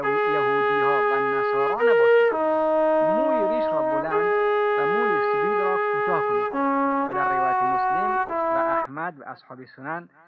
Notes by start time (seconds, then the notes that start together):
0.03 G#4
1.78 A#4
2.31 D#4
4.11 G#4
6.52 C#4
7.11 F#4
8.28 E4